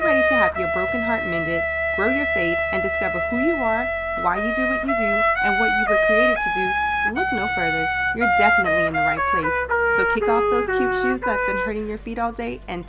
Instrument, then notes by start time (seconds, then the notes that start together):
trumpet
0.00 D#5
0.55 E5
4.34 D#5
4.87 E5
5.36 F#5
5.87 D#5
6.35 G#5
7.15 F#5
8.20 F5
8.64 D#5
8.93 F5
9.16 C#5
9.43 B4
9.69 A#4
10.20 G#4
10.67 F#4
11.22 B4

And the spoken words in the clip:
ready to have your broken heart mended, grow your faith, and discover who you are why you do what you do, and what you were created to do, look no further. You're definitely in the right place. So kick off those cute shoes that's been hurting your feet all day and